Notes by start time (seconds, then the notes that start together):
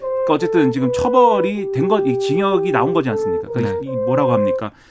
0.00 C5
0.38 A4
0.77 B4
1.55 G4
3.07 A4
3.47 A#4
3.85 C5